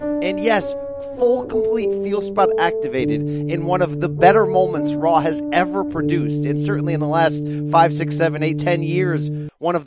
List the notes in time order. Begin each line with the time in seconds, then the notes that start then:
0.00 D4
0.59 C#4
1.17 B3
1.51 A3
1.79 G3
2.36 A3
2.98 D3
4.17 A3
4.74 D4
5.96 D3